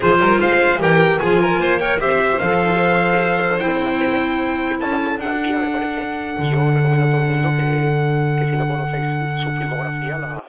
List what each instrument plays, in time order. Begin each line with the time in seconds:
0.00 double bass F3, clarinet F4, violin G#4, trumpet C5
0.19 double bass G3, violin A#4
0.39 double bass G#3, violin C5, trumpet F5
0.79 double bass E3, clarinet G4, violin A#4, trumpet G5
1.19 double bass F3, clarinet F4, violin G#4, trumpet G#5
1.40 violin A#4
1.58 double bass A#3, violin C5
1.79 clarinet A#4, violin C#5, trumpet G5
1.99 double bass C4, clarinet G4, violin C5, trumpet E5
2.39 double bass F3, clarinet A4, trumpet F5
3.58 double bass C4, clarinet E4, trumpet G5
4.77 double bass C#4, violin A4, trumpet A5
5.17 double bass D4, clarinet D4, trumpet F#5
6.38 double bass D3